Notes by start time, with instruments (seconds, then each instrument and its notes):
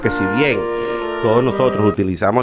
0.00 bassoon A#2, clarinet D4, oboe F4, flute A#4
0.47 bassoon A#3, clarinet F4, oboe A#4, flute D5
0.98 bassoon A3
1.45 bassoon G3, clarinet G4, flute D#5